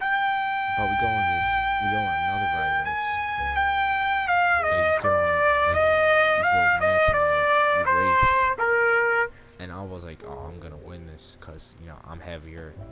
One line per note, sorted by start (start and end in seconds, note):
0.00 2.84 G5
2.84 3.56 G#5
3.56 4.27 G5
4.27 4.62 F5
4.62 4.98 D#5
5.03 5.73 D5
5.73 6.43 D#5
6.43 6.78 F5
6.80 7.13 D#5
7.13 7.84 D5
7.85 8.56 C5
8.58 9.29 A#4